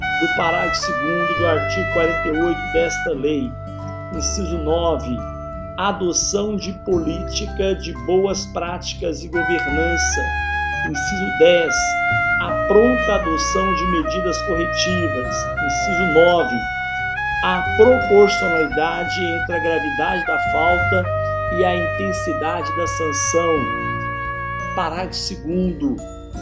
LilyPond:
\new Staff \with { instrumentName = "trumpet" } { \time 4/4 \tempo 4 = 77 fis''8 e''8 d''4 e''4 fis''4 | e''1~ | e''1 | fis''4 gis''4 fis''4 f''4 |
dis''4 cis''4 dis''2 | f''4 fis''4 gis''8 fis''8 f''4 | fis''4 gis''4 f''4 dis''4~ | dis''4 cis''2. | }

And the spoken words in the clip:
do parágrafo 2 do artigo 48 desta lei. Inciso 9. Adoção de política de boas práticas e governança. Inciso 10, a pronta adoção de medidas corretivas. Inciso 9, a proporcionalidade entre a gravidade da falta e a intensidade da sanção. Parágrafo 2.